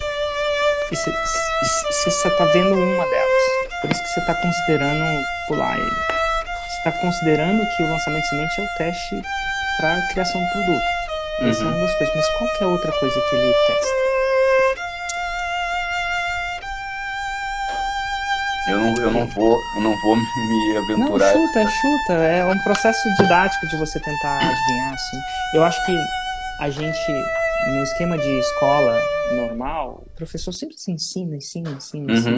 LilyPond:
\new Staff \with { instrumentName = "violin" } { \time 4/4 \tempo 4 = 65 d''4 e''4 d''4 c''4 | f''2 e''4 f''4~ | f''2 g''4 f''4 | dis''2 d''4 c''4 |
f''2 g''2~ | g''4 ais''2 a''4 | g''2 a''4 fis''4~ | fis''4 e''4. d''4. | }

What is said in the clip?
e você está vendo uma delas. Por isso que você está considerando pular ele. Você está considerando que o lançamento de semente é o teste para a criação do produto. Essa é uhum. é uma das coisas. Mas qual que é a outra coisa que ele testa? Eu não, eu não vou, eu não vou me aventurar. Não, chuta, chuta. É um processo didático de você tentar adivinhar, assim. Eu acho que a gente no esquema de escola normal, o professor sempre se ensina, ensina, ensina, ensina.